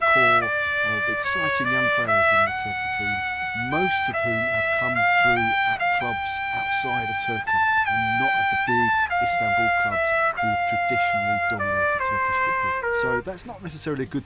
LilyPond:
\new Staff \with { instrumentName = "trumpet" } { \time 4/4 \tempo 4 = 145 e''4 d''2 cis''4 | d''4 e''4 fis''2~ | fis''4 g''4 e''2 | f''4 g''4 f''8 g''4.~ |
g''2 a''4 g''4~ | g''4 a''4 f''2 | e''4 f''2. | d''4 c''2 ais'4 | }